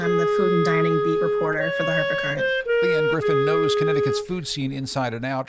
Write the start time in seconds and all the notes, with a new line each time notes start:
0.00 G#4
1.58 C#5
2.37 C5
2.65 A#4
3.19 G#4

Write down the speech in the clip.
I'm the food and dining beat reporter for the Hartford Courant. Leanne Griffin knows Connecticut's food scene inside and out.